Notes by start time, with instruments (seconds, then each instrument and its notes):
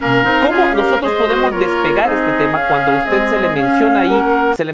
0.00 bassoon A#3, clarinet C#4, oboe A#4, flute F5
0.24 bassoon C4, clarinet D#4
0.49 bassoon C#4, clarinet F4, oboe G#4
0.72 clarinet G4, oboe A#4
1.01 bassoon G#3, clarinet G#4, oboe C5, flute D#5
1.26 clarinet F#4
1.51 bassoon A#3, clarinet F4, oboe A#4, flute C#5
2.02 bassoon C4, clarinet D#4, oboe G#4, flute D#5
2.54 bassoon C#4, clarinet C#4, flute F5
3.05 clarinet G#3, bassoon C4, flute D#5
3.55 clarinet C#4, bassoon C#4, flute F5
4.04 bassoon A#3, flute F#5
4.10 oboe A#4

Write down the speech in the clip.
¿Cómo nosotros podemos despegar este tema cuando a usted se le menciona ahí, se le